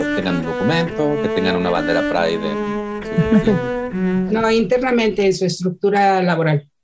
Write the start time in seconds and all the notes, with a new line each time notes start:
0.00 D4
0.25 C#4
0.43 B3
0.89 A3
1.75 D4
2.16 G#3
3.03 A3
3.47 B3
3.92 F#3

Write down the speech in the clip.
tengan un documento, que tengan una bandera Pride en sus oficinas. no, internamente en su estructura laboral,